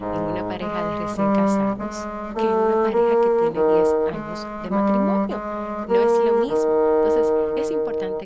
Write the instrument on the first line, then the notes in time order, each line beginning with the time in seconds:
bassoon
0.00 G#2
0.60 G#3
1.16 G3
1.78 G#3
2.34 A3
2.91 A#3
3.54 D#3
4.12 G#3
4.69 G3
5.29 G#3
5.87 A#3
6.47 D#3